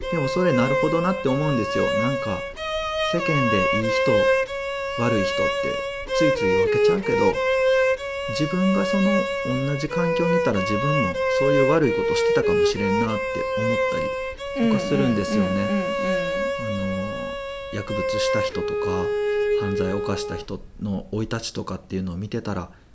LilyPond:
\new Staff \with { instrumentName = "violin" } { \time 4/4 \tempo 4 = 94 c''2 cis''2 | dis''4 cis''4 c''4 cis''4~ | cis''4. c''8 ais'8 gis'8 ais'8 c''8~ | c''8 cis''2. b'8~ |
b'8 cis''4 c''4 ais'4 gis'8 | ais'8 c''2 cis''4.~ | cis''1 | c''4 gis'2. | }